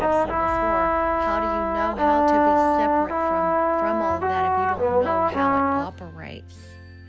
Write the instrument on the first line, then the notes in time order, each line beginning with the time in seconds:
trombone
0.00 D#4
0.28 E4
1.97 D4
3.09 E4
4.21 F#4
4.77 B3
5.04 E4
5.33 C#4